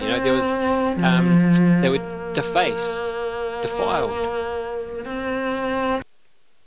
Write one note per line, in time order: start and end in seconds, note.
0.00 0.96 C4
0.96 1.90 F3
1.90 5.05 A#3
5.05 6.01 C4